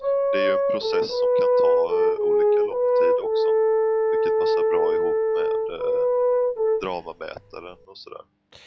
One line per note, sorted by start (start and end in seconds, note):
0.00 0.80 C#5
0.81 1.08 A4
1.09 1.88 B4
1.88 2.15 A4
2.15 2.69 G#4
2.70 3.21 B4
3.21 5.75 A4
5.78 6.56 B4
6.56 6.83 A4